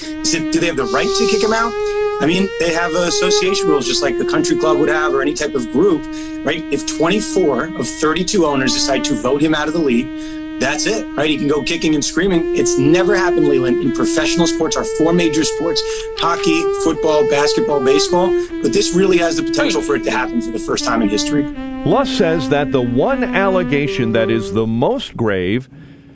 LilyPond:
\new Staff \with { instrumentName = "viola" } { \time 4/4 \tempo 4 = 78 dis'4 g'4 gis'4 ais'4 | gis'8 g'8 f'2 dis'4~ | dis'2. d'4 | dis'1 |
f'2 e'4 a'4~ | a'4 g'4 a'4 g'8 f'8 | e'2. d'4 | c'2 b4 g4 | }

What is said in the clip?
Is it, do they have the right to kick him out? I mean, they have association rules just like a country club would have or any type of group, right? If 24 of 32 owners decide to vote him out of the league, that's it, right? He can go kicking and screaming. It's never happened, Leland, in professional sports, our four major sports hockey, football, basketball, baseball. But this really has the potential for it to happen for the first time in history. Lust says that the one allegation that is the most grave